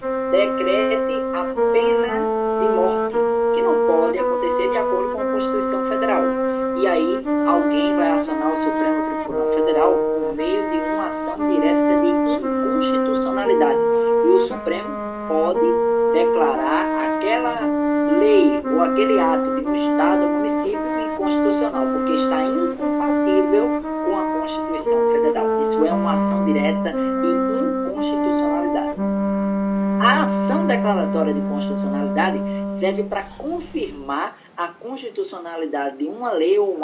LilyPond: \new Staff \with { instrumentName = "bassoon" } { \time 4/4 \tempo 4 = 58 c'4. ais8 a4 ais4 | b4 c'2 d'4 | dis'4 dis4 dis'4 d'4 | c'4 ais4 gis4 ais4 |
dis'4 d'4 c'4 d'4 | dis'8 d'8 c'4 d'4 dis'4 | ais8 a8 g4 c'4 d'4 | g1 | }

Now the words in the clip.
decrete a pena de morte, que não pode acontecer de acordo com a Constituição Federal. E aí alguém vai acionar o Supremo Tribunal Federal por meio de uma ação direta de inconstitucionalidade. E o Supremo pode declarar aquela lei ou aquele ato de um Estado ou município inconstitucional, porque está incompatível com a Constituição Federal. Isso é uma ação direta de inconstitucionalidade. A ação declaratória de constitucionalidade serve para confirmar a constitucionalidade de uma lei ou um